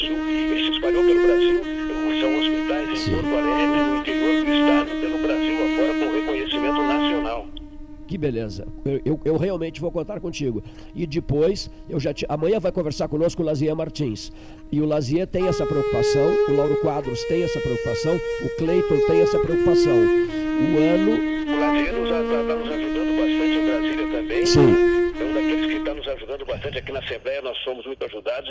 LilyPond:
\new Staff \with { instrumentName = "viola" } { \time 4/4 \tempo 4 = 74 dis'4 f'4 dis'2 | d'4 dis'8 d'8 dis'2 | d'4 dis'2.~ | dis'1~ |
dis'2. gis'4~ | gis'4 ais'2 gis'4 | f'4 dis'4. d'8 ais4 | dis'2 f'4 dis'4 | }